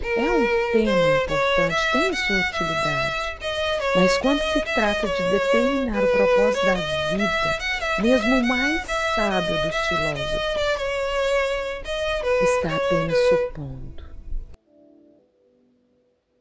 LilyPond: \new Staff \with { instrumentName = "violin" } { \time 4/4 \tempo 4 = 142 ais'2 c''4 cis''4 | e''4 fis''4 e''2 | dis''4 cis''4 dis''4 e''8 dis''8 | cis''2 b'4. cis''8 |
dis''4 e''4 fis''8 e''8 dis''8 e''8 | fis''4 e''4 dis''4 e''4 | dis''4 d''8 cis''2~ cis''8 | dis''4 b'4 cis''4 b'4 | }